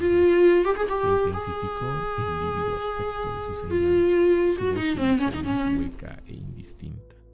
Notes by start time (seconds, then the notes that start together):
0.00 F4
0.65 G4
0.76 G#4
0.88 G4
1.33 G#4
3.70 F4
4.58 F#4
4.76 D#4
4.97 C4
5.18 C#4
5.33 D#4
5.43 C#4